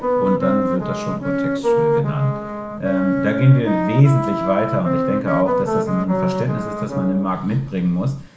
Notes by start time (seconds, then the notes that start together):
0.00 B3
0.39 C4
0.79 G#3
1.19 C#4
1.62 A#3
2.02 G#3
2.81 C#4
3.64 D#4
4.02 E4
4.82 C4
5.24 C#4
5.45 B3
5.65 A3
5.85 G#3
6.07 F#3
6.46 G#3
6.87 C#3